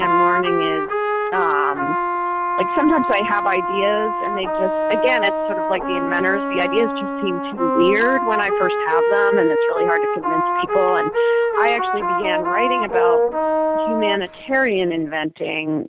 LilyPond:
\new Staff \with { instrumentName = "trombone" } { \time 4/4 \tempo 4 = 135 f'4 g'4 gis'4 g'4 | f'1~ | f'2 dis'2~ | dis'4 cis'2.~ |
cis'4 c'4 f'4 gis'4 | ais'2 gis'4 f'4 | gis'4 ais'4 gis'8 fis'8 f'8 dis'8 | f'4 ais4 dis'2 | }